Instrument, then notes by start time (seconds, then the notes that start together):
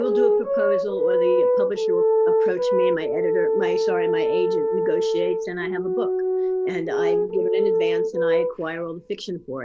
horn
0.00 G#4
0.43 C#5
0.87 B4
1.74 A4
2.55 B4
2.99 A4
5.59 F#4
6.85 G#4
7.29 A4
8.13 B4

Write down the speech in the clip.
will do a proposal, or the publisher will approach me, and my editor, my sorry, my agent negotiates, and I have a book and I'm given in advance and I acquire all the fiction for